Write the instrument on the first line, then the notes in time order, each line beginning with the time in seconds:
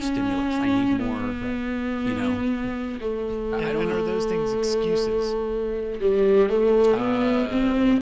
viola
0.00 C#4
0.99 B3
3.00 A3
6.00 G3
6.49 A3
6.97 B3
7.50 C4